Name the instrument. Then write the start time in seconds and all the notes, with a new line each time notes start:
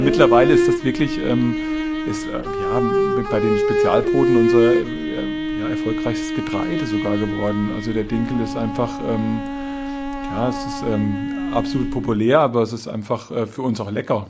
viola
0.00 F4
0.79 D#4
2.44 G4
3.24 G#4
4.04 F4
4.83 D#4
8.09 C#4